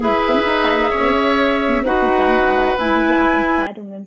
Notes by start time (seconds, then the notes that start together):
0.00 E4 G#4 B4 E5
0.45 D#4
0.90 C#4 C#5
1.84 D#4 F#4 B4 F#5
2.77 E4 G#5